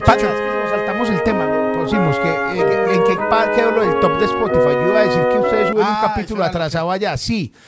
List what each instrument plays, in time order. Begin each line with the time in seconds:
0.00 tuba G#3, trombone G#4, horn C5, trumpet D#5
0.96 tuba A#3, horn A#4
1.25 tuba C4, trombone D#4, horn G#4
1.91 trombone C#4, tuba C#4, trumpet F5
2.54 tuba G3, trombone A#3, horn A#4, trumpet D#5
2.86 trumpet C#5
3.16 tuba G#3, trombone D#4, horn G#4, trumpet B4
3.81 tuba A#3, trombone C#4, trumpet C#5
4.14 horn F#4
4.45 trombone B3, tuba B3, trumpet D#5
5.42 tuba C#4, trumpet E5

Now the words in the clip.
Chicho, Panda, es que se nos saltamos el tema, ¿no? Pusimos que, eh, Sí. que- en qué pa- quedó lo del top de Spotify. Yo iba a decir que ustedes suben Ah, un eso capítulo atrasado allá, sí,